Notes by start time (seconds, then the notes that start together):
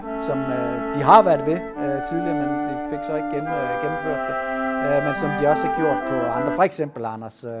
0.00 A3 C#4 A4 E5
1.73 D4 F#5
2.90 F5
3.43 B3 G4
4.01 C4 E5
5.14 G3 B3 D5
5.45 A3 C4 G5
5.73 B3 D4
6.00 C4 E4 E5
6.30 B3 D4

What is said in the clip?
som øh, de har været ved øh, tidligere, men de fik så ikke gennem, øh, gennemført det, øh, men som de også har gjort på andre, for eksempel Anders,